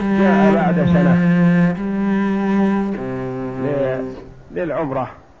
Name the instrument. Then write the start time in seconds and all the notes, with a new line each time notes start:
cello
0.00 G3
0.57 F3
1.75 G3
2.96 C3